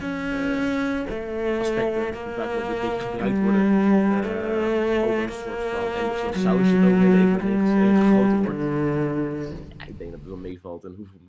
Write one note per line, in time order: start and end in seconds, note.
0.00 1.05 C#4
1.09 2.13 A3
2.13 3.19 A#3
3.21 4.23 G3
4.23 5.28 A3
5.28 6.33 A#3
6.34 7.39 F#3
7.40 8.45 G3
8.46 9.52 D3